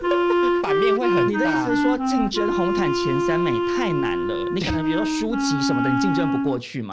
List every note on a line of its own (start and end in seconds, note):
0.01 0.65 F4
0.65 0.98 G4
1.00 1.31 F4
1.31 1.64 D#4
1.65 1.96 D4
1.96 2.29 C4
2.33 4.62 F4
4.62 5.28 D#4
5.28 6.59 C#4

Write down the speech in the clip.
版面会很大。你的意思是说竞争红毯前三美太难了？你可能比如说书籍什么的，你竞争不过去嘛？